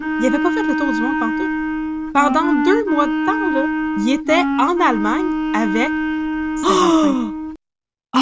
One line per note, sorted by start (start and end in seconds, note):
0.00 2.12 D#4
2.15 2.38 C4
2.38 2.83 D4
2.83 4.23 D#4
4.23 4.71 C#4
4.73 7.56 D#4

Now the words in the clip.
il n'avait pas fait le tour du monde pantoute. Pendant deux mois de temps, là, il était en Allemagne avec. Oh